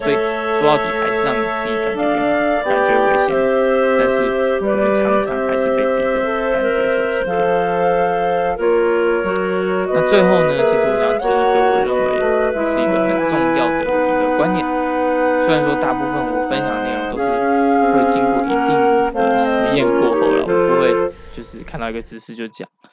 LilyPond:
<<
  \new Staff \with { instrumentName = "flute" } { \time 4/4 \tempo 4 = 91 e''2. f''4 | g''4 e''2 d''4 | e''2. f''4~ | f''4 cis''2 dis''4 |
e''4 fis''4 dis''4 e''4 | gis''4 fis''2.~ | fis''2 f''2 | fis''4 f''8 dis''8 cis''4 c''4 | }
  \new Staff \with { instrumentName = "clarinet" } { \time 4/4 cis''2. d''4~ | d''4 c''2 b'4 | c''1~ | c''4 ais'2 b'4~ |
b'4 cis''4 b'2~ | b'1~ | b'4 c''4 gis'2 | ais'4 c''4 f'8 g'8 a'4 | }
  \new Staff \with { instrumentName = "clarinet" } { \time 4/4 a'1 | g'1~ | g'4. a'8 ais'4 a'4~ | a'4 f'4 fis'2 |
gis'4 fis'2 e'4~ | e'4 dis'2.~ | dis'2 cis'2~ | cis'4 c'4 cis'8 dis'8 f'4 | }
  \new Staff \with { instrumentName = "bassoon" } { \time 4/4 a2. d'4 | b4 c'2 g4 | c'2. f4~ | f4 ais4 fis4 b4 |
ais8 gis8 ais4 b8 a8 gis8 fis8 | e4 b2.~ | b4 gis4 cis'4 c'4 | ais4 a4 ais4 f4 | }
>>